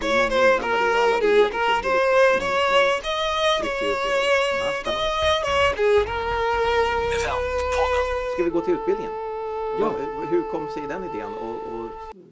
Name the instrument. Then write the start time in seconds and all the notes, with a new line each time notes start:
violin
0.01 C#5
0.29 C5
0.61 A#4
1.20 G#4
1.52 A#4
1.83 C5
2.39 C#5
3.03 D#5
3.62 C#5
4.84 D#5
5.43 C#5
5.77 G#4
6.06 A#4
7.28 B4
8.49 A4